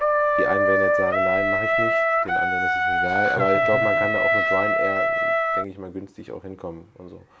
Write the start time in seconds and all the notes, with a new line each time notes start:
0.00 D5
1.11 E5
2.27 F#5
3.39 E5